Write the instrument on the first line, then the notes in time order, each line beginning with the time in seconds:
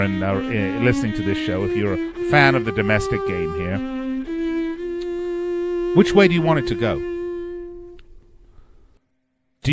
viola
0.00 D#4
0.30 C4
0.56 C#4
1.05 D#4
1.58 F4
1.85 E4
2.15 F4
2.65 G4
3.70 C4
4.26 E4
4.77 F4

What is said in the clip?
and uh, listening to this show, if you're a fan of the domestic game here, which way do you want it to go? Do